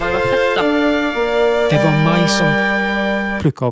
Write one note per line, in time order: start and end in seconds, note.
0.00 0.57 F4
0.00 1.13 A4
0.00 0.57 C5
0.00 1.69 F5
0.57 1.14 D4
0.57 3.42 D5
1.14 1.71 A#3
1.14 3.42 A#4
1.70 3.42 G3
1.70 3.42 G5